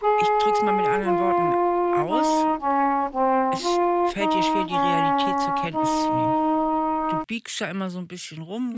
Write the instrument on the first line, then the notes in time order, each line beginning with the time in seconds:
saxophone
0.01 G#4
1.01 F4
2.07 D#4
2.57 C#4
3.11 C4
3.60 F4
4.17 D#4
4.66 C#4
5.70 D#4